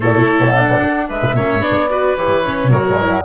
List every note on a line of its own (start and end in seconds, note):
0.00 0.54 A3
0.00 0.54 E4
0.00 1.05 A4
0.00 0.54 C#5
0.54 1.35 D4
0.54 1.09 D4
0.54 1.08 F#5
1.08 1.36 G#3
1.08 1.35 B4
1.08 1.62 E5
1.35 1.59 A#3
1.35 1.60 C#4
1.35 1.89 C#5
1.59 2.14 B3
1.59 1.87 D4
1.59 2.16 D5
1.89 2.16 F#4
1.89 2.71 B4
2.16 2.68 E3
2.16 2.43 G4
2.16 3.21 C#5
2.44 2.71 C#4
2.68 3.21 F#3
2.68 2.98 F#4
2.68 3.21 A#4
3.00 3.21 E4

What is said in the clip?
be az iskolába, vagy tök mindegy is az egy fiatalnál,